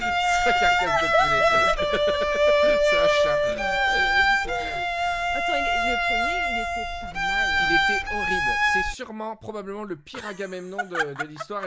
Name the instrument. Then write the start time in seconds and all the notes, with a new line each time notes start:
violin
0.00 F5
0.86 E5
1.76 D5
3.57 G5
4.47 F5
7.14 G5
8.06 G#5